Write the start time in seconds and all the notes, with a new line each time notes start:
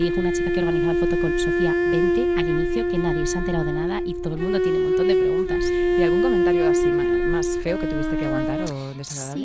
0.00 F4
4.38 F#4
5.46 F4
7.65 D#4